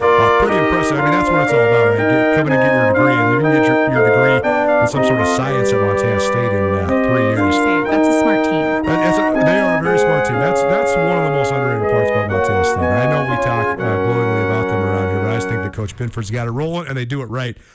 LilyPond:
<<
  \new Staff \with { instrumentName = "trumpet" } { \time 4/4 \tempo 4 = 122 d''4 dis''4 f''2 | g''4 gis''4 f''4 g''4 | f''4 g''8 f''8 dis''4 d''4~ | d''2 dis''4 f''4 |
g''2 ais''4 gis''4 | fis''4 f''2. | dis''4 fis''4 gis''2 | fis''1 | }
  \new Staff \with { instrumentName = "horn" } { \time 4/4 ais'2~ ais'8 c''8 d''4 | dis''4 c''4. ais'4. | c''4 d''4 g'8 a'8 b'4~ | b'2 c''4 ais'4~ |
ais'2 dis''2 | c''4 cis''2. | b'4 cis''8 ais'8 dis''4 cis''8 gis'8 | ais'1 | }
  \new Staff \with { instrumentName = "trombone" } { \time 4/4 f'4 g'4 f'4 ais'4~ | ais'4 dis'4 f'4 dis'4~ | dis'4 d'4 dis'8 f'8 g'4~ | g'2. f'4 |
dis'2 fis'4 dis'4 | gis'1~ | gis'4 fis'2 f'4 | cis'1 | }
  \new Staff \with { instrumentName = "tuba" } { \time 4/4 ais4 dis'4 d'4 ais4 | dis'4 c'4 d'4 dis'4 | a4 b4 c'4 g4~ | g2 c'4 d'4 |
dis'2. c'4 | gis4 cis'2. | gis4 ais4 b4 cis'4 | fis1 | }
>>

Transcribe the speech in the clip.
uh, pretty impressive. I mean, that's what it's all about, right? Get come in and get your degree, and you can get your, your degree in some sort of science at Montana State in uh, three years. say that's a smart team. Uh, a, they are a very smart team. That's that's one of the most underrated parts about Montana State. I know we talk uh, glowingly about them around here, but I just think that Coach Binford's got it rolling and they do it right.